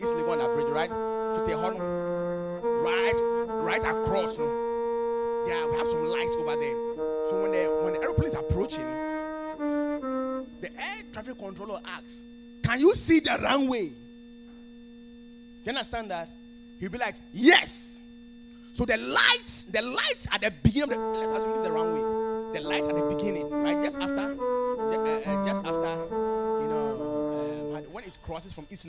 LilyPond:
\new Staff \with { instrumentName = "bassoon" } { \time 4/4 \tempo 4 = 69 ais4 a4 f4 ais4 | a4 ais2. | dis2 dis'4 d'8 c'8 | ais1~ |
ais1~ | ais1 | a2 d4 d'8 cis'8 | b8 a8 g8 e8 a4 d4 | }